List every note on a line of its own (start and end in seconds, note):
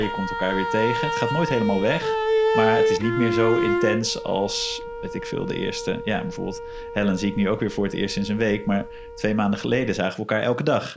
0.00 2.00 A#4
2.00 3.00 A4
3.01 4.00 F4
4.00 10.00 A#4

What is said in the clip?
Je komt elkaar weer tegen. Het gaat nooit helemaal weg, maar het is niet meer zo intens als, weet ik veel, de eerste. Ja, bijvoorbeeld Helen zie ik nu ook weer voor het eerst sinds een week, maar twee maanden geleden zagen we elkaar elke dag.